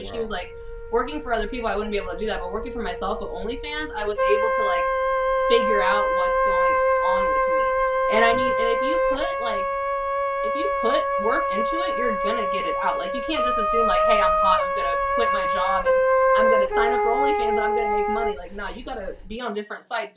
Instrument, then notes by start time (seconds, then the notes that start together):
flute
0.00 A#4
4.17 C5
9.19 C#5
13.33 D#5
14.58 C#5
15.84 C5
16.70 G#4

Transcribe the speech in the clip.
issues. Like working for other people I wouldn't be able to do that, but working for myself with OnlyFans, I was able to like figure out what's going on with me. And I mean, mm. and if you put like if you put work into it, you're gonna get it out. Like you can't just assume like, hey, I'm hot, I'm gonna quit my job and I'm gonna sign up for OnlyFans and I'm gonna make money. Like, no, you gotta be on different sites.